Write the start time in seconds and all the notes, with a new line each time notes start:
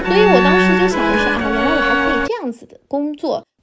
0.00 F#3 F#4 C#5 A5
0.90 G#3 E4 B4 G#5
1.16 D4
1.39 A#3 C#4 C#5 F#5